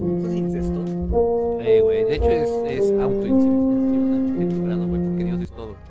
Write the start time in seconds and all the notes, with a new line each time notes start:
0.00 F3
1.12 A#3
1.64 A3
2.20 A#3
2.76 G3
3.27 C4
4.35 F3